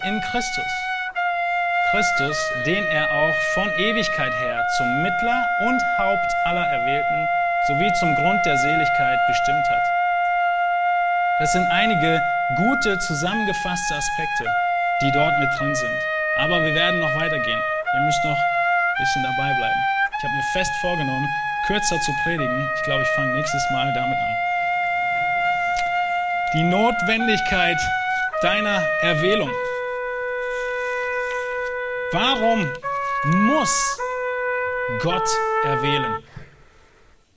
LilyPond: \new Staff \with { instrumentName = "trumpet" } { \time 4/4 \tempo 4 = 53 fis''4 f''4 dis''2 | f''1~ | f''2.~ f''8. gis''16~ | gis''8. f''4 dis''2 f''16~ |
f''8. g''4 gis''2 dis''16~ | dis''8. f''2.~ f''16 | fis''4 dis''4 b'2~ | b'4 cis''4 b'4 a'4 | }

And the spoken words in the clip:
in Christus. Christus, den er auch von Ewigkeit her zum Mittler und Haupt aller Erwählten sowie zum Grund der Seligkeit bestimmt hat. Das sind einige gute, zusammengefasste Aspekte, die dort mit drin sind. Aber wir werden noch weitergehen. Ihr müsst noch ein bisschen dabei bleiben. Ich habe mir fest vorgenommen, kürzer zu predigen. Ich glaube, ich fange nächstes Mal damit an. Die Notwendigkeit deiner Erwählung. Warum muss Gott erwählen?